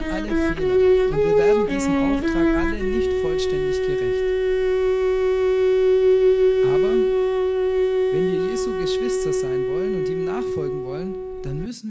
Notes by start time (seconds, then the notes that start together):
0.00 D#4
0.28 E4
0.57 F#4
1.12 G#4
1.68 C#4
2.21 E4
2.78 F#4